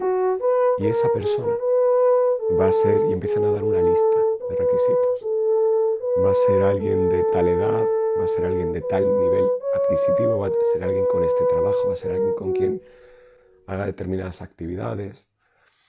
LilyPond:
\new Staff \with { instrumentName = "horn" } { \time 4/4 \tempo 4 = 150 fis'4 b'4 ais'4 gis'8 ais'8 | b'2 a'2 | gis'4 a'2 b'4~ | b'4 a'2 b'4~ |
b'4 a'2.~ | a'2 b'2 | cis''2 ais'4 b'4~ | b'2 ais'4 fis'4 | }